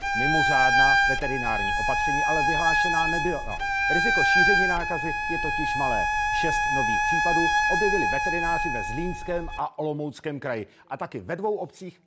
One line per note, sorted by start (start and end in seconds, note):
0.00 1.20 G5
1.21 3.59 G#5
3.59 4.79 G5
4.79 9.59 G#5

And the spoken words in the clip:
Mimořádná veterinární opatření ale vyhlášená nebyla. Riziko šíření nákazy je totiž malé. Šest nových případů objevili veterináři ve Zlínském a Olomouckém kraji a taky ve dvou obcích